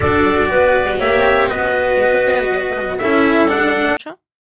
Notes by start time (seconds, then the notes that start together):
0.00 D4 F#4 A4 D5
0.49 B3 B4
0.99 A#3 G4 C#5 E5
1.49 B3 F#4 B4 D#5
2.98 C#4 E4 A4 E5
3.48 D4 F#5